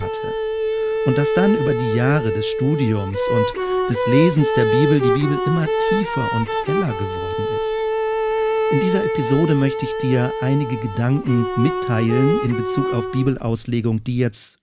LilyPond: \new Staff \with { instrumentName = "violin" } { \time 4/4 \tempo 4 = 144 a'1~ | a'2.~ a'8 b'8~ | b'8 fis'4 b'4 a'4. | g'8 fis'4 a'4 ais'4 a'8 |
g'8 a'2.~ a'8~ | a'1~ | a'2~ a'8 g'8 fis'4~ | fis'4 gis'4 fis'2 | }